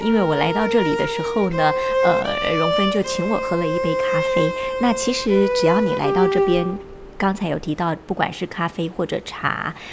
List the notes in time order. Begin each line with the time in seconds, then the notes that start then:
0.00 A#4
1.51 C5
2.24 D5
3.03 C5
5.28 B4
6.01 G4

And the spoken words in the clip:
因为我来到这里的时候呢，呃，荣芬就请我喝了一杯咖啡。那其实只要你来到这边。刚才有提到，不管是咖啡或者茶